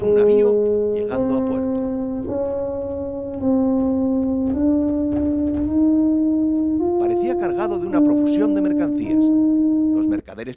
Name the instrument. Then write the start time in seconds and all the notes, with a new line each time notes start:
tuba
0.00 G#3
1.11 C4
2.26 C#4
3.40 C4
4.53 D4
5.66 D#4
6.79 F4
7.90 D4
9.04 D#4